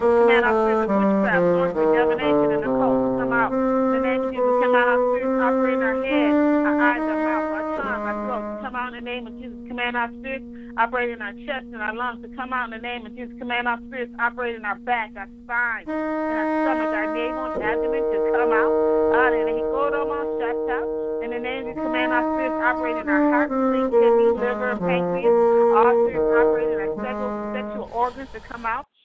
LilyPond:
\new Staff \with { instrumentName = "bassoon" } { \time 4/4 \tempo 4 = 69 ais8 a8 g8 f8 dis8 d8 c4 | c'4 b4 c'4 d'4 | dis'4 gis4 ais2~ | ais1~ |
ais2~ ais16 dis'4.~ dis'16~ | dis'16 dis2.~ dis8.~ | dis4 dis'4. d'8 c'8 ais8 | gis8 f8 ais4 dis4 gis4 | }